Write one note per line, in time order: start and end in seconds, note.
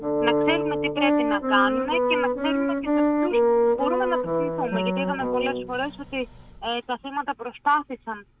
0.00 0.94 D3
0.94 1.40 D4
1.40 1.88 C4
1.88 2.35 B3
2.35 2.82 C#4
2.84 3.30 D4
3.30 3.77 A#3
3.77 4.23 B3
4.23 4.70 E3
4.70 5.17 F#3
5.18 5.65 B2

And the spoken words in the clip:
να ξέρουμε τι πρέπει να κάνουμε και να ξέρουμε και σε ποιους μπορούμε να απευθυνθούμε. Γιατί είδαμε πολλές φορές ότι ε, τα θύματα προσπάθησαν